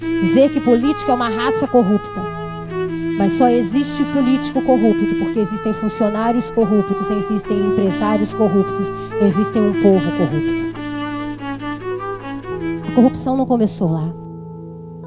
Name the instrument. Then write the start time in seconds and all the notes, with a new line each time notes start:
viola
0.01 E4
0.41 D#4
0.82 G#4
1.23 A4
1.65 G#4
2.70 F#4
2.88 E4
3.72 D4
4.54 E4
5.36 A4
6.61 G4
7.44 F#4
7.86 D4
8.30 G4
9.10 A4
9.33 G4
9.53 F#4
9.73 E4
9.93 D4
10.31 E4
10.75 D4
11.38 C#4
11.59 D4
11.80 F#4
11.99 G4
12.20 C#4
12.43 F#4
12.60 E4
12.84 D#4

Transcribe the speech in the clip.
dizer que político é uma raça corrupta. Mas só existe político corrupto porque existem funcionários corruptos, existem empresários corruptos, existem um povo corrupto. A corrupção não começou lá.